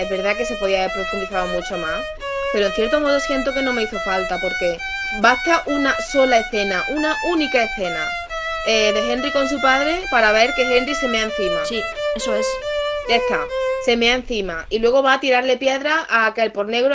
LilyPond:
\new Staff \with { instrumentName = "violin" } { \time 4/4 \tempo 4 = 138 dis''2 e''4 dis''8. fis''16 | dis''4 cis''4 dis''4 e''4 | fis''4 e''4 fis''4 g''4 | fis''4 e''4 fis''4 g''4 |
a''4 g''4 f''4 e''4 | d''4 e''4 f''4 g''4 | f''4 e''4 d''4 e''8 d''8 | c''4 d''4 b'4 c''4 | }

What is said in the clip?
Es verdad que se podía haber profundizado mucho más, pero en cierto modo siento que no me hizo falta porque basta una sola escena, una única escena eh, de Henry con su padre para ver que Henry se mea encima. Sí, eso es. Ya está, se mea encima y luego va a tirarle piedra a aquel por negro,